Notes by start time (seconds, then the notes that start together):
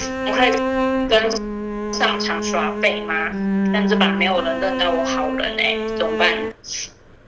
0.00 C4
1.11 G#3
3.30 G3
4.36 C4
5.44 A3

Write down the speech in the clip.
我可以跟上场耍废吗？但这把没有人认到我好人哎，怎么办？